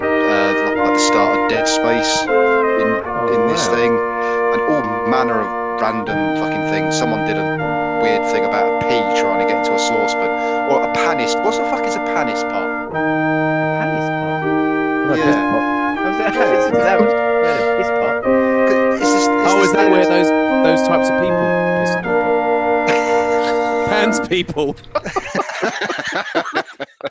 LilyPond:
<<
  \new Staff \with { instrumentName = "trumpet" } { \time 4/4 \tempo 4 = 79 dis''4 f''4 g''4 f''8 dis''8 | d''1 | g''2 f''2~ | f''1~ |
f''4 g''2. | gis''4 g''4 f''2 | dis''4 f''4 g''2 | gis''4 f''2. | }
  \new Staff \with { instrumentName = "horn" } { \time 4/4 ais'2. c''4 | ais'1~ | ais'1~ | ais'1~ |
ais'1~ | ais'4. c''8 d''2 | c''4 ais'2 c''4~ | c''4 ais'2. | }
  \new Staff \with { instrumentName = "trombone" } { \time 4/4 g'4 f'4 dis'4 c'4 | f'1 | dis'2 d'2~ | d'1~ |
d'4 dis'2 g'4 | f'4 g'8 gis'8 ais'2 | g'4 f'4 dis'2~ | dis'4 d'2. | }
  \new Staff \with { instrumentName = "tuba" } { \time 4/4 dis'4 d'4 dis'4 a4 | ais1 | dis2 ais2~ | ais1~ |
ais4 dis2 dis'4 | d'4 dis'4 ais2 | c'4 d'4 dis'4 c'4 | f4 ais2. | }
>>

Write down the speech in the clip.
uh, like the start of Dead Space in Oh, in this wow. thing, and all manner of random fucking things. Someone did a weird thing about a pea trying to get into a saucepan, or a panis. What the fuck is a panis pot? a panis pot I know, piss Yeah. pot. I was Yeah. I listened to that one. I heard a piss pot. 'Cause It's just, it's Oh, this is that where weird- those those types of people piss into a pot? Pans people.